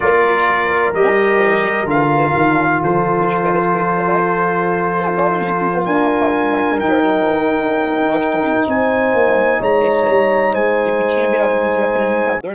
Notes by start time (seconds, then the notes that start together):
0.00 A#3 F4 A#4 D5
0.94 G3 G4 D#5
1.85 D3 F4 F5
2.36 D#3
2.82 F3 A4 C5
5.85 D4 A#4 G#5
6.79 D#4 G5
8.67 C4 C5 G#5
9.13 A#3
9.60 G#3 C#5 A#5
10.07 G3
10.53 G#3 C5 G#5